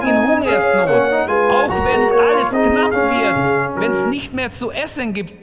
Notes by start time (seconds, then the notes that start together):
0.00 C4 D#4 D#5 G#5
0.44 C#4 G#4 C#5 F5
0.87 A#3 C#4 F#5
1.11 D#4
1.26 G#3 F4 B4 G#5
1.67 F#3 F#4 A#4 A#5
1.91 G#3
2.11 A#3 C#5
2.32 F4
2.50 C4 D#4 G#4 D#5
2.90 C#4 F5
3.14 F#4
3.31 C#3 G#4
3.75 F#3 F#4 A#4